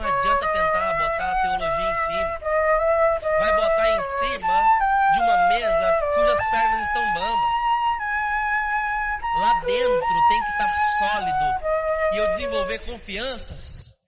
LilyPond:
\new Staff \with { instrumentName = "flute" } { \time 4/4 \tempo 4 = 150 cis''4 dis''4 e''4 fis''4 | e''2 dis''4 e''4 | dis''4 e''4 cis''4 a''4 | g''4 f''4 e''4 d''4 |
a''4 gis''4 ais''2 | gis''2. ais''4 | b'4 ais''4 gis''2 | fis''4 dis''2 cis''4 | }